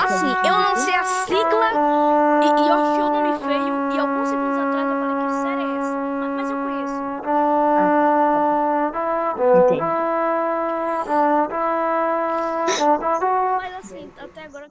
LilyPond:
\new Staff \with { instrumentName = "trombone" } { \time 4/4 \tempo 4 = 141 fis'2. e'4 | d'1 | cis'1~ | cis'1~ |
cis'4 d'2.~ | d'4 e'4 b4 e'4~ | e'2 d'4 e'4~ | e'2 d'8 e'8 fis'4 | }